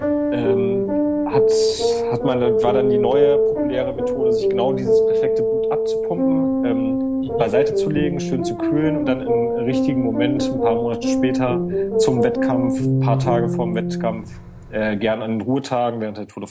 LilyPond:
\new Staff \with { instrumentName = "tuba" } { \time 4/4 \tempo 4 = 136 d'4 g4 d'4 a4 | ais4 b8 a8 gis4 a4 | d'8 cis'8 b8 a8 g4 a4~ | a2 c'2~ |
c'8 ais8 a8 g8 f4 f'8 e'8 | d'8 c'8 ais4 c'4 d'8 c'8 | ais4 c'4 f8 g8 a8 ais8 | c'4 c4 f2 | }